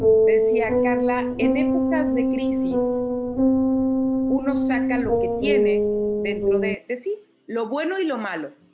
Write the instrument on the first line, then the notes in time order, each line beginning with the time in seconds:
tuba
0.00 A3
0.68 B3
1.40 C4
2.71 B3
3.36 C4
5.08 A#3
5.41 G#3
6.41 G3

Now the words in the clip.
Me decía, Carla, en épocas de crisis, uno saca lo que tiene dentro de, sí, lo bueno y lo malo.